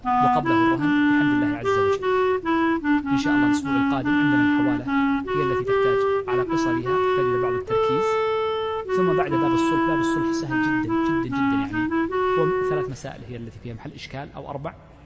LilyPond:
\new Staff \with { instrumentName = "clarinet" } { \time 4/4 \tempo 4 = 149 b4 e'4 d'2 | g'4 fis'4 e'4 d'8 cis'8 | d'4 cis'4 d'2 | cis'4 fis'4 g'4. fis'8 |
e'4 fis'2 a'4~ | a'2 fis'4 e'4~ | e'2 dis'4 e'4 | cis'4 dis'8 e'8 fis'2 | }